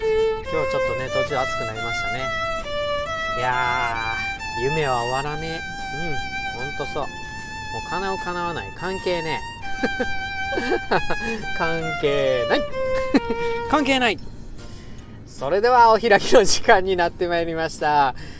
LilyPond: \new Staff \with { instrumentName = "violin" } { \time 4/4 \tempo 4 = 137 a'4 c''4. d''8 e''4 | f''4 e''4 d''4 e''4 | f''4 g''4 a''4 ais''4 | g''1 |
a''1 | ais''2 g''2~ | g''4 gis''4 g''4 f''8 dis''8 | d''4 c''4 ais'2 | }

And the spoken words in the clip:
今日ちょっとね、途中暑くなりましたね。いやー、夢は終わらねえ。うん、ほんとそう。もう叶う叶わない関係ねえ。関係ない関係ないそれではお開きの時間になってまいりました